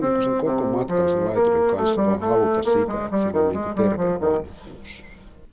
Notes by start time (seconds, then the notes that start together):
0.00 C4
0.44 C3
0.88 F3
1.34 A#3
1.76 A3
1.96 G3
2.20 A3
2.65 A#3
2.87 G#3
3.10 G3
3.32 D#3
3.53 G#3
3.75 G3
3.96 F3
4.20 D#3